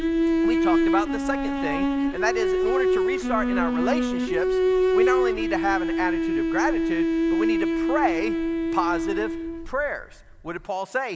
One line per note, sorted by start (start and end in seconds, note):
0.00 1.05 E4
1.05 2.12 C#4
2.13 3.20 F#4
3.21 4.27 B3
4.27 5.34 F#4
5.37 9.65 E4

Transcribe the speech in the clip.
we talked about the second thing, and that is in order to restart in our relationships, we not only need to have an attitude of gratitude, but we need to pray positive prayers. What did Paul say?